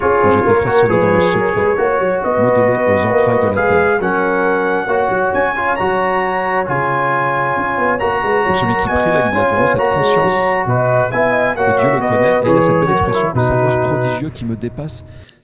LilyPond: <<
  \new Staff \with { instrumentName = "trumpet" } { \time 4/4 \tempo 4 = 135 cis''1~ | cis''4 dis''2. | f''4 fis''2. | gis''4 ais''2 gis''4~ |
gis''2 ais''2 | gis''2 ais''2 | b'4 gis''4 fis''8 e''8 dis''4 | cis''2 b'2 | }
  \new Staff \with { instrumentName = "horn" } { \time 4/4 gis'4 ais'4 b'4 ais'8 b'8 | cis''4 b'2.~ | b'4 ais'2 cis''4~ | cis''1~ |
cis''2~ cis''8 b'8 cis''8 ais'8 | dis''4 cis''2. | dis''4 e''8 dis''8 cis''4 b'4~ | b'4 ais'4 fis'2 | }
  \new Staff \with { instrumentName = "trombone" } { \time 4/4 f'4. fis'8 gis'2 | fis'1 | gis'4 cis'2 fis'4~ | fis'8 f'8 fis'2 f'4~ |
f'2 fis'2~ | fis'4 f'4 fis'2~ | fis'4 e'4 fis'2 | gis'4 fis'8 e'8 dis'2 | }
  \new Staff \with { instrumentName = "tuba" } { \time 4/4 cis'8 c'8 ais4 f4 fis8 gis8 | ais8 fis8 b2 ais4 | gis4 fis2 ais8 fis8 | cis'4 fis2 cis4~ |
cis4 cis'8 b8 ais8 gis8 fis4 | b4 cis'8 b8 ais8 gis8 fis4 | b,4 b4 ais4 b4 | e4 fis4 b,2 | }
>>